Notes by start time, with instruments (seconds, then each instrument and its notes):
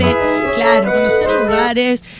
0.00 tuba E4, trombone G#4, horn B4, trumpet E5
0.19 tuba D#4
0.43 tuba C#4, horn C#5
0.62 trombone A4
0.84 tuba B3, trombone B4, horn D#5, trumpet F#5
1.06 tuba A3
1.24 tuba G#3, trumpet B4, trombone C5
1.47 trombone A4, trumpet F#5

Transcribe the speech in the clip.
gente. Claro, conocer lugares.